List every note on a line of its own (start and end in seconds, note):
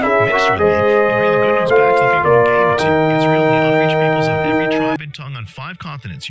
0.00 0.57 C#4
0.00 0.28 E4
0.00 0.30 G#4
0.00 0.57 E5
0.30 0.57 F#4
0.30 0.57 A#4
0.57 1.67 G#3
0.57 1.67 G#4
0.57 2.22 C5
0.57 1.68 D#5
1.67 2.22 A3
1.67 2.78 F4
1.67 2.24 F5
2.22 2.78 A#3
2.22 4.96 A#4
2.22 2.78 D5
2.78 4.44 D#3
2.78 4.96 D#4
2.78 4.71 G5
4.44 4.96 D#4
4.71 4.96 G#5